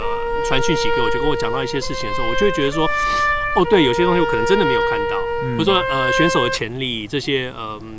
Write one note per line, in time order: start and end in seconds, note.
0.00 1.81 A#4
1.81 2.71 C5
2.71 3.62 D5
3.63 5.66 A#4
5.66 6.57 C5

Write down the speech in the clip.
呃传讯息给我，就跟我讲到一些事情的时候，我就会觉得说，哦，对，有些东西我可能真的没有看到，嗯、或者说呃选手的潜力，这些呃